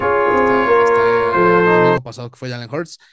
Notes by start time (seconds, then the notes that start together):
0.00 C#4 F4 G#4 C#5
0.33 C4
0.66 A#3 A#4
1.32 F3 A4 C5
1.65 D#4